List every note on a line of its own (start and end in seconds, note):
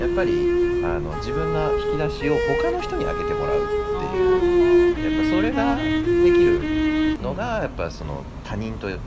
0.00 1.09 F4
1.11 2.20 G#4
2.20 2.75 A#4
2.78 4.13 G#4
4.13 4.39 F#4
4.39 4.94 F4
4.96 5.51 D#4
5.51 5.76 C#4
5.76 6.04 D#4
6.04 6.59 F4
6.61 7.16 D#4